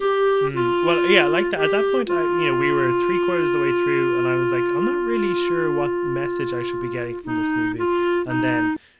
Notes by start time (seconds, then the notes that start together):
0.00 G4
0.53 F4
1.55 G4
2.05 F4
7.23 D#4
7.76 F4
8.26 D#4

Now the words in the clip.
it Well, yeah, like that. At that point, I you know we were three quarters of the way through, and I was like, I'm not really sure what message I should be getting from this movie. And then